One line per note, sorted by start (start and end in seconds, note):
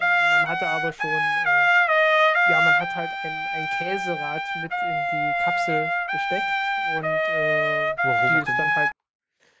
0.00 0.46 F5
0.46 0.92 F#5
0.98 1.45 G#5
1.45 1.87 F5
1.87 2.34 D#5
2.34 2.80 F5
2.80 4.67 G5
4.70 6.07 F5
6.07 7.01 G5
7.02 7.96 D#5
7.97 8.44 F5
8.45 8.92 G#5